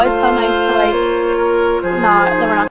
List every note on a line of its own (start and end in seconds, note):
0.00 0.91 A3
0.00 2.24 F4
0.00 1.37 C5
0.00 0.91 F5
0.91 1.80 A#3
0.91 1.81 C#5
1.37 1.81 A#4
1.82 2.68 F3
1.82 2.68 G#4
1.82 2.68 C5
2.26 2.68 D#4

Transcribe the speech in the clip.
it's so nice to like not that we're not